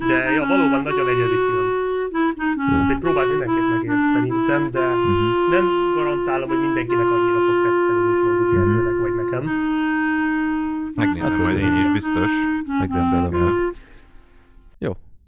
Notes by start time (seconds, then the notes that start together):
0.00 E4
0.23 D#4
0.40 C#4
0.87 F#4
2.11 E4
2.36 D#4
2.55 C#4
3.01 F#4
3.43 E4
3.85 D4
4.26 E4
4.73 F4
6.44 E4
6.86 F4
9.43 D#4
10.93 D4
11.16 D#4
11.58 D4
11.99 D#4
12.64 C#4
12.86 C4
13.29 F4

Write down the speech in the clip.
de ja, valóban nagyon egyedi film. Jó. Hát egy próbát mindenképp megér szerintem, de Uh-huh. nem garantálom, hogy mindenkinek annyira fog tetszeni, mint mondjuk Gergőnek vagy nekem. Megnézem Hát majd én is, biztos. Megrendelem majd. Jó.